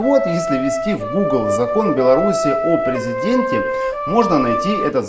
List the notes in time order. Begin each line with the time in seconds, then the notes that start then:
0.00 E5
0.98 D5
1.95 E5
2.94 C5
3.92 D5